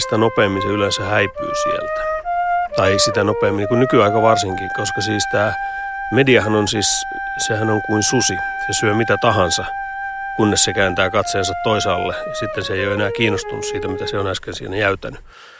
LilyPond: \new Staff \with { instrumentName = "flute" } { \time 4/4 \tempo 4 = 134 c''2. d''4 | dis''4 f''4 d''4 ais'4 | dis''4 f''4 g''2~ | g''2 gis''4 g''4~ |
g''1~ | g''1~ | g''4 f''2 dis''4 | cis''8 c''8 ais'4 gis'2 | }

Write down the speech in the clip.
sitä nopeammin se yleensä häipyy sieltä. Tai sitä nopeammin, niin kuin nykyaika varsinkin, koska siis tämä mediahan on siis, sehän on kuin susi. Se syö mitä tahansa, kunnes se kääntää katseensa toisaalle. Ja sitten se ei ole enää kiinnostunut siitä, mitä se on äsken siinä jäytänyt.